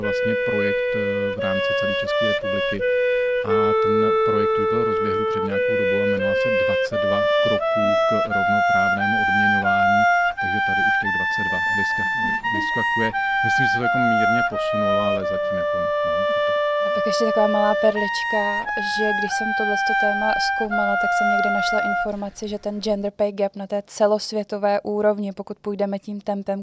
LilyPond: \new Staff \with { instrumentName = "clarinet" } { \time 4/4 \tempo 4 = 87 b'2 cis''4 d''8 cis''8 | b'4 a'2. | b'4 c''4 d''4 e''4 | f''4 g''4 f''4 g''4 |
a''2 ais''4 g''4 | f''4 dis''4 d''2~ | d''2 ais''4 gis''4 | g''2 f''2 | }